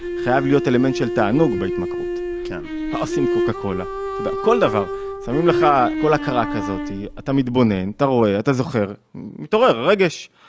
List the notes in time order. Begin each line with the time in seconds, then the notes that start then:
0.00 F4
2.64 D#4
3.09 F4
3.52 G4
5.31 F4
5.74 D#4
6.16 D4